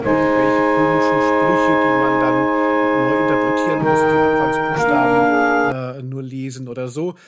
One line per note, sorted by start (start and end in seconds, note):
0.00 3.81 G#3
0.00 4.76 D#4
0.00 3.82 C5
0.00 3.84 G#5
3.81 4.76 D#3
3.81 5.25 A#4
3.81 4.77 G5
4.77 5.72 A#3
4.77 5.72 D4
4.77 5.72 F5
5.25 5.72 G#4